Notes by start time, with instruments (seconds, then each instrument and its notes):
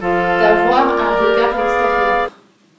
0.00 bassoon F3, clarinet F4, oboe A4, flute F5
0.76 bassoon A#3, oboe A#4, flute D5
1.17 clarinet G4
1.50 bassoon B3, clarinet G#4, flute F5
1.57 oboe D5